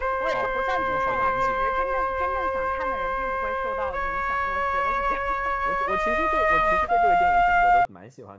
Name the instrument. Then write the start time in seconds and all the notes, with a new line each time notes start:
flute
0.00 C5
3.92 C#5
5.87 D#5
6.88 F5